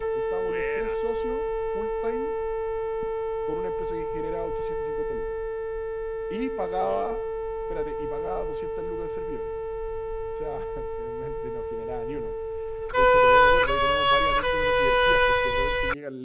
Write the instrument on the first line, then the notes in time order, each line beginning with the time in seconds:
oboe
0.00 A4
12.93 B4
13.66 C#5
14.42 B4